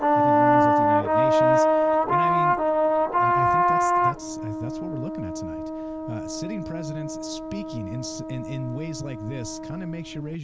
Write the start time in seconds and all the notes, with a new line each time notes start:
0.00 D4
1.04 D#4
2.08 F4
2.57 D#4
3.13 F4
4.14 D#4